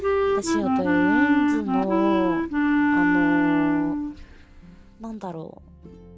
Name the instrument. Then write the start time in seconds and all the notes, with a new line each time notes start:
clarinet
0.00 G4
0.43 E4
0.61 C4
0.82 D4
1.63 C4
1.87 E4
2.49 D4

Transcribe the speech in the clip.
私はというウィンズのあのーなんだろ